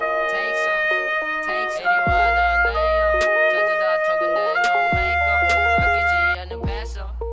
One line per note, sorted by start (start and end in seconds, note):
0.00 1.82 D#5
1.84 2.74 F5
2.74 4.54 D#5
4.54 6.35 F5